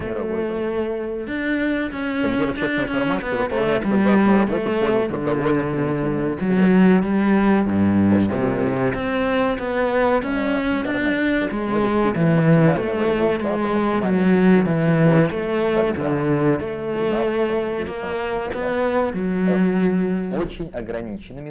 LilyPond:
\new Staff \with { instrumentName = "cello" } { \time 4/4 \tempo 4 = 94 a2 d'4 cis'4 | d'8 cis'8 b8 a8 g4 a4 | d2 fis4 g4 | g,4 c4 c'4 b4 |
cis'4 d'4 gis4 e4 | a4 gis4 fis4 e4 | a4 d4 a2 | ais4 b4 fis2 | }